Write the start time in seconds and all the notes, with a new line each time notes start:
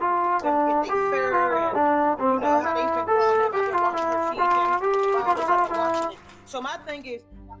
0.00 F4
0.42 D4
0.88 G4
1.32 F4
1.51 E4
1.74 D4
2.19 C4
2.41 D4
2.63 E4
3.07 A4
3.53 G4
3.73 F4
3.93 E4
4.38 F4
4.81 G4
5.25 F4
5.37 E4
5.48 F4
5.69 E4